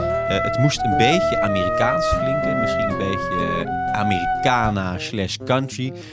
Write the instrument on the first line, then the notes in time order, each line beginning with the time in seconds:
flute
0.00 E5
0.77 F#5
1.11 E5
1.47 D#5
2.17 E5
2.89 C#5
3.64 F#5